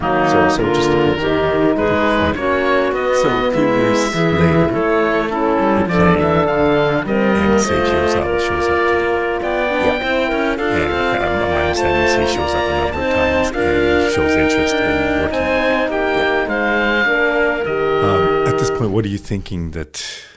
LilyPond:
<<
  \new Staff \with { instrumentName = "oboe" } { \time 4/4 \tempo 4 = 102 dis'4 ais'2 b'4 | cis''4 dis''4 e''2 | cis''4 a'4 d''8 e''8 f''4 | dis''2 d''2 |
g''2 f''4. g''8 | a''8. ais''4~ ais''16 a''4 f''4 | g''2 gis''4 g''4 | f''2 dis''2 | }
  \new Staff \with { instrumentName = "clarinet" } { \time 4/4 ais4 f'4 g'4 gis'4 | fis'2 e'4 gis'4 | a'4 e'4 a'2 | ais'4 c''4 ais'2 |
d''4 c''8 ais'8 a'4 d''4 | c''4 d''4 c''4 ais'4~ | ais'2 c''4 g'4 | c''4 ais'2. | }
  \new Staff \with { instrumentName = "horn" } { \time 4/4 fis4 ais4 dis'2 | cis'4 b2 e'4~ | e'4 cis'4 d'2 | c'8 ais8 f'2.~ |
f'8 d'8 e'4 f'2~ | f'2 dis'4 f'4 | dis'1~ | dis'4 d'4 g'2 | }
  \new Staff \with { instrumentName = "cello" } { \time 4/4 dis4 d4 dis4 gis4 | ais4 b4 gis4 e4 | a4. g8 f8 e8 d4 | g4 a4 ais2 |
b4 c'8 cis'8 d'8 c'8 ais4 | a4 ais4 c'4 d'4 | dis'4 d'4 c'4 ais4 | gis4 ais4 dis2 | }
>>